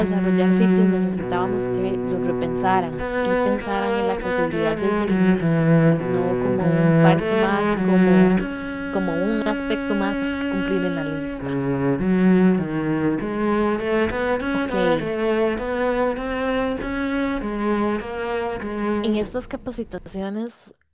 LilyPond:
\new Staff \with { instrumentName = "cello" } { \time 4/4 \tempo 4 = 100 fis2 b,2~ | b,4 b4 ais4 b8 a8 | gis8 fis8 e4 b,4 e4 | a8 gis8 fis4 cis'2~ |
cis'2. cis4 | fis4 dis4 gis4 a8 b8 | cis'8 b8 a4 b4 c'4 | cis'4 gis4 ais4 gis4 | }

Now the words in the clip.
desarrollar sitios necesitábamos que los repensaran y pensaran en la accesibilidad desde el inicio y no como un parche más, como, como un aspecto más que cumplir en la lista. Ok, En estas capacitaciones